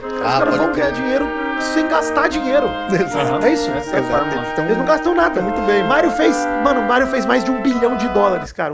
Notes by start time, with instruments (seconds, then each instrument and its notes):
0.00 bassoon C4, oboe D#4, clarinet G#4, flute C5
0.37 bassoon D4, oboe F4
0.76 clarinet D#4, bassoon D#4, oboe G4, flute A#4
1.34 bassoon C#4
1.54 bassoon C4, flute D#5
1.91 bassoon A#3
2.31 bassoon G#3, oboe C5, flute F5
3.07 bassoon A#3, clarinet D4, oboe A#4
3.84 bassoon D#4, clarinet D#4, flute G5
5.38 bassoon A3, oboe C5, flute F5
6.16 bassoon B3, clarinet D4, oboe G4
6.92 bassoon C4, clarinet C4, flute E5
7.31 oboe A4
7.69 bassoon G#3, clarinet B3, oboe B4